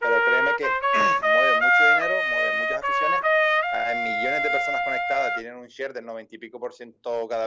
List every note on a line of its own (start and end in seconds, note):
0.01 0.61 A#4
0.62 0.81 C5
0.81 1.21 C#5
1.22 1.61 D#5
1.61 2.00 F5
2.00 2.81 D#5
2.82 3.22 C#5
3.22 3.62 D#5
3.62 5.43 F5